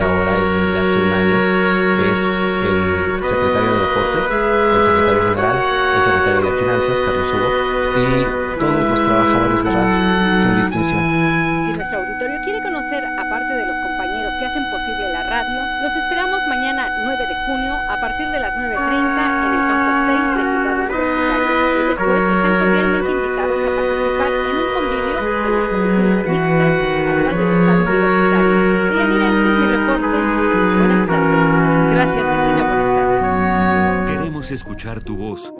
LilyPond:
<<
  \new Staff \with { instrumentName = "oboe" } { \time 4/4 \tempo 4 = 56 cis''2. dis''4 | e''4 fis''4 dis''2 | e''4 fis''4 gis''4 fis''4~ | fis''1~ |
fis''2.~ fis''8 dis''8~ | dis''8 cis''4 dis''2~ dis''8~ | dis''8 fis''4 cis''4. dis''4 | b'4 ais'8 b'4. cis''4 | }
  \new Staff \with { instrumentName = "trumpet" } { \time 4/4 ais'2. b'4~ | b'4 cis''4 b'2~ | b'4 a'4 b'2~ | b'1~ |
b'4. cis''4. fis'8 b'8~ | b'8 ais'4 b'2~ b'8~ | b'2 ais'2 | gis'4 fis'2. | }
  \new Staff \with { instrumentName = "clarinet" } { \time 4/4 fis'1 | gis'4 fis'2. | e'4. dis'8 e'4 dis'4~ | dis'1~ |
dis'4. cis'2 dis'8 | e'8 fis'2. gis'8~ | gis'8 fis'4 gis'8 fis'4 dis'4~ | dis'4 cis'4 b2 | }
  \new Staff \with { instrumentName = "cello" } { \time 4/4 fis2. b8 ais8 | gis4 ais4 b2 | gis4 fis4 e4 b4~ | b1~ |
b4. ais2 b8~ | b8 fis4 b4. ais8 gis8 | fis8 e8 dis8 f8 fis4 g4 | gis8 fis8 e4 dis8 b,8 fis,4 | }
>>